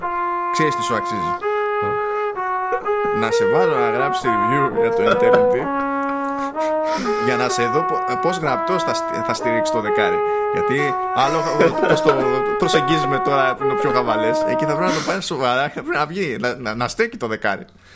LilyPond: \new Staff \with { instrumentName = "trombone" } { \time 4/4 \tempo 4 = 128 f'2. gis'4~ | gis'4 fis'4 gis'4 ais'4 | gis'8 fis'8 f'4 ais4 b4 | cis'2 dis'4 gis'4 |
fis'2 e'2 | dis'4 gis'2 fis'4 | e'4 dis'4 gis'4 fis'4~ | fis'4 gis'4 dis'2 | }